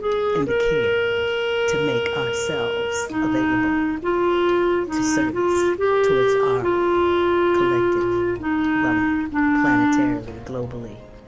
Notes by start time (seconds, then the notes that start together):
0.00 G#4
0.46 A#4
3.10 D#4
4.02 F4
4.86 D#4
5.32 F4
5.77 G4
6.61 F4
8.39 D#4
9.31 D4